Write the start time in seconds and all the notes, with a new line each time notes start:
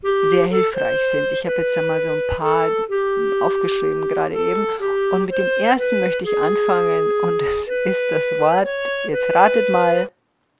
0.02 G4
0.49 A4
0.73 C5
1.45 B4
2.41 A4
2.88 G4
4.32 A4
4.79 G4
5.29 C5
5.77 B4
6.23 G#4
7.66 B4
8.63 C#5
9.11 B4